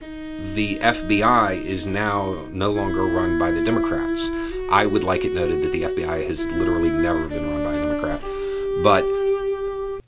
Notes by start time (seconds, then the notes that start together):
0.01 D#4
2.74 E4
4.51 F#4
6.37 E4
7.29 D4
8.21 G4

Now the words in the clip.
the FBI is now no longer run by the Democrats. I would like it noted that the FBI has literally never been run by a Democrat. But